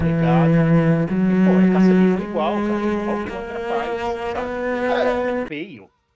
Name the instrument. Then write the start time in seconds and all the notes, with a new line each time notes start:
cello
0.00 E3
1.09 F#3
2.18 G#3
3.28 A#3
4.36 B3